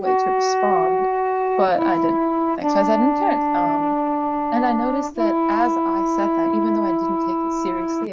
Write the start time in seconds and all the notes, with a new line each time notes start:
0.00 F#4
1.73 E4
2.58 D4
5.12 E4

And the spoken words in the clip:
way to respond. But I did X, Y, Z in return. Um, and I noticed that as I said that, even though I didn't take it seriously